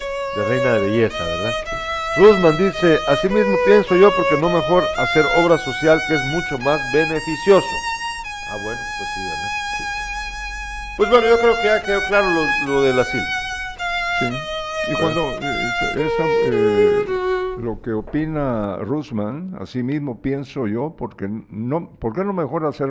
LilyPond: \new Staff \with { instrumentName = "violin" } { \time 4/4 \tempo 4 = 109 cis''2 dis''4 e''4~ | e''4 dis''4 b'4 cis''4 | dis''4 f''4 fis''2 | gis''4 ais''2 gis''4~ |
gis''1 | f''4. fis''8 gis''4 fis''4~ | fis''4 f''4 dis''2 | f''4 ais'4 gis'4 fis'4 | }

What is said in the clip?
de Reina de Belleza, ¿verdad? Rusman dice, asimismo pienso yo, porque no mejor hacer obra social que es mucho más beneficioso. Ah, bueno, pues sí, ¿verdad? Pues bueno, yo creo que ya quedó claro lo, lo del asilo. Sí. Y cuando eh, esa, eh, lo que opina Rusman, así mismo pienso yo, porque no, ¿por qué no mejor hacer